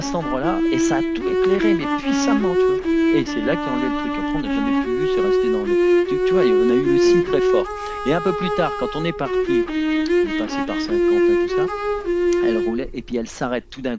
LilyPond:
\new Staff \with { instrumentName = "viola" } { \time 4/4 \tempo 4 = 149 cis'8 d'8 e'2 fis'4 | e'8 d'8 cis'4 fis'4 e'4 | d'2. cis'4 | fis'2 f'4 fis'4~ |
fis'4 f'4 fis'4 gis'4~ | gis'2. fis'8 f'8 | dis'4 f'8 dis'8 cis'8 dis'8 f'4~ | f'8 fis'8 gis'4 f'2 | }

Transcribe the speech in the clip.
cet endroit-là, et ça a tout éclairé, mais puissamment, tu vois. Et c'est là qu'ils ont enlevé le truc. Après, on n'a jamais pu vu, c'est resté dans le. Tu, vois, on a eu le signe très fort. Et un peu plus tard, quand on est parti, on est passé par Saint-Quentin, tout ça, elle roulait et puis elle s'arrête tout d'un